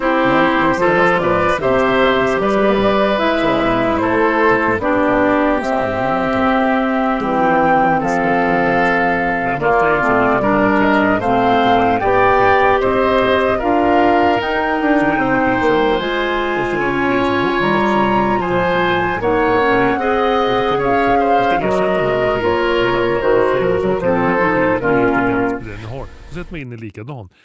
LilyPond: <<
  \new Staff \with { instrumentName = "flute" } { \time 4/4 \tempo 4 = 75 c''4. d''8 e''4 d''4 | e''4 c''4 d''4 e''4~ | e''4 g''4 f''2 | d''4. dis''8 f''4 g''4 |
dis''4 f''4 g''2 | gis''2 ais''4 gis''4 | fis''2 f''4 dis''4 | cis''4 c''8 ais'8 c''4 ais'4 | }
  \new Staff \with { instrumentName = "oboe" } { \time 4/4 g'4 a'8 b'8 c''4 b'4~ | b'4 a'4 g'2~ | g'2 a'2 | f'4 ais'4 c''4 d''4 |
c''4 ais'2 c''4~ | c''4 cis''2 c''4 | cis''4 dis''4 cis''8 c''8 ais'4~ | ais'2 a'4 f'4 | }
  \new Staff \with { instrumentName = "clarinet" } { \time 4/4 e'4 f'4 g'2 | e'2 d'4 c'4~ | c'1 | ais8 c'8 d'4 c'4 g'4~ |
g'4 f'4 dis'2 | f'1 | dis'8 cis'8 gis'2 fis'4 | f'4 fis'4 c'8 dis'8 cis'4 | }
  \new Staff \with { instrumentName = "bassoon" } { \time 4/4 c'4 f4 c4 g4 | gis4 a4 b4 c'4~ | c'4 e4 f2 | ais8 a8 g4 a4 b4 |
c'4 d'4 dis'8 d'8 c'8 ais8 | gis4 cis'4 g4 f4 | ais4 c'4 cis'4 fis8 gis8 | ais4 dis8 f16 fis16 f4 ais,4 | }
>>